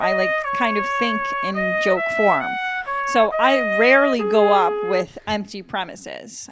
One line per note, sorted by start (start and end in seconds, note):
0.00 0.43 D#5
0.43 1.53 C#5
1.54 1.96 D#5
1.96 2.40 E5
2.40 2.84 F#5
2.85 3.29 C#5
3.31 4.19 D#5
4.19 5.07 G#4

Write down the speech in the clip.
I like kind of think in joke form. So I rarely go up with empty premises.